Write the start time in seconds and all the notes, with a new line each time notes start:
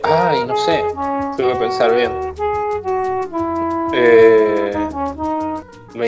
0.03 A#4
0.46 G#4
0.93 C#4
1.38 F#4
2.37 G#4
2.80 F#4
3.28 E4
4.69 D#4
4.90 C#4
5.15 D#4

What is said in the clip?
ay, no sé. Tengo que pensar bien. Eh, me